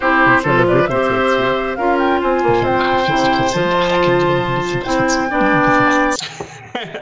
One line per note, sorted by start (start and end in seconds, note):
0.00 0.44 C4
0.00 0.43 E4
0.00 0.42 G4
0.00 0.65 C5
0.43 0.90 F3
0.43 0.87 F4
0.43 0.65 A4
0.67 0.89 B4
0.67 0.87 D5
0.87 1.77 C4
0.87 1.78 G4
0.87 1.77 C5
0.87 1.75 E5
1.75 2.22 C#4
1.75 3.06 F4
1.75 2.20 A#4
1.75 1.97 F5
1.98 2.20 G5
2.20 2.42 C4
2.20 5.29 C5
2.20 2.65 G#5
2.42 2.62 A#3
2.62 3.06 C4
2.62 3.52 G5
3.06 3.53 C3
3.06 3.50 E4
3.52 4.85 F3
3.52 4.84 F4
3.52 4.84 A5
4.84 5.30 C4
4.84 5.28 E4
4.84 6.16 G5
5.29 6.16 B3
5.29 6.16 D4
5.29 6.16 D5